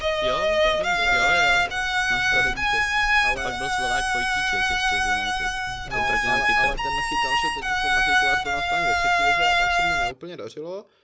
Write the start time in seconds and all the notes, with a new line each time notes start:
0.00 D#5
0.83 F5
1.70 F#5
2.56 G#5
3.36 F#5
5.90 G#5
6.77 A#5
7.61 F#5
8.45 F5